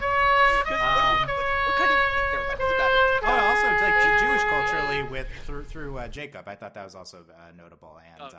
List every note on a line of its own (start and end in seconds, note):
0.00 0.65 C#5
0.65 1.27 D#5
1.27 2.56 C#5
2.59 3.21 C5
3.21 5.15 G#4